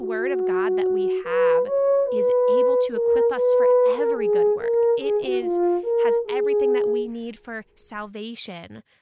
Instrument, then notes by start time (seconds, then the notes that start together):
horn
0.00 F#4
1.24 B4
1.65 C#5
2.06 B4
2.92 A#4
3.34 B4
3.96 A#4
4.16 G#4
4.59 A#4
5.01 G#4
5.24 F#4
5.41 F4
5.83 A#4
6.25 G#4